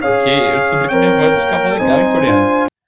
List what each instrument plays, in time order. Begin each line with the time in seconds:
0.00 tuba C#4, trombone G#4, horn C#5, trumpet F5
0.88 tuba C4, trombone A#4, trumpet G5
1.34 tuba A#3
1.78 tuba C4, trombone D#4, horn C5, trumpet G#5
2.24 tuba D4, trombone F4